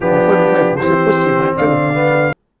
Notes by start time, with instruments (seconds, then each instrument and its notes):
0.00 tuba F3, trombone B3, horn D4, trumpet G4
0.76 tuba E3, trombone C4, horn G4, trumpet C5
1.55 tuba D3, horn D5, trumpet F5
1.93 trombone B3